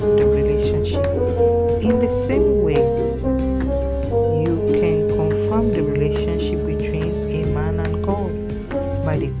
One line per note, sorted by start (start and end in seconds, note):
0.00 0.89 G#3
0.93 1.16 C#4
1.16 1.36 B3
1.36 1.82 A#3
1.84 2.30 B3
2.30 2.72 G#3
2.72 3.18 A#3
3.23 3.65 C4
3.65 4.10 C#4
4.10 4.55 A#3
4.55 8.67 G#3
8.70 9.16 C#4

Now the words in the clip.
the relationship. In the same way, you can confirm the relationship between a man and God by the